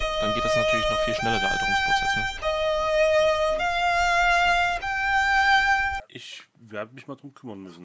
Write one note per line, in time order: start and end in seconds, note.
0.00 1.18 D#5
1.18 2.38 G5
2.42 3.58 D#5
3.58 4.78 F5
4.81 6.00 G5